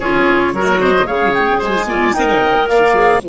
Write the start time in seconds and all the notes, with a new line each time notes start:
0.00 C#4 F4 G#4 C#5
0.53 F#3 F#4 A#4
0.80 C5 D#5
1.06 C#3 G#4 C#5 F5
1.34 G5
1.58 G#3 C5 G#5
1.88 F4 D5
2.11 D#4 A#4 D#5 G5
2.68 A#3 D5 F5
2.93 G#4